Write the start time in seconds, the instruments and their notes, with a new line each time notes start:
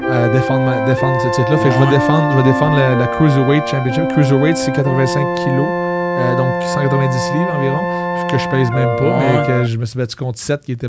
0.00 tuba E4, trombone G4, horn C5, trumpet G5
0.47 tuba C4, trombone E4
0.96 trombone F4, tuba F4, trumpet A5
1.46 tuba E4
1.91 tuba D4, horn D5
2.42 tuba C4
2.89 tuba A#3, trumpet G5
3.86 tuba C4, trombone E4, horn C5
4.82 tuba F3, trombone F4, trumpet A5
8.70 tuba A#3, horn D5, trumpet F5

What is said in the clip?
défendre, défendre ce titre-là. Fait que je vais défendre, je vais défendre la, Cruiserweight Championship. Cruiserweight, c'est 85 kilos. Euh, donc 190 livres environ, que je pèse même pas, mais que je me suis battu contre 7 qui était